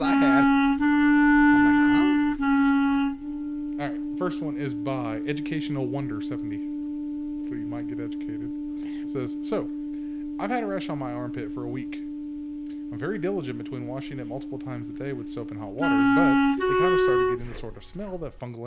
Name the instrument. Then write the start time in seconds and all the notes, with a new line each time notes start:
clarinet
0.00 C#4
0.78 D4
2.38 C#4
3.15 D4
15.78 C#4
16.58 F#4